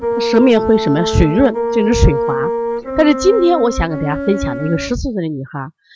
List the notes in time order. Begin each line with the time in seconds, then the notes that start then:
0.00 A#3
0.51 A3
1.52 A#3
2.84 C4
3.87 C#4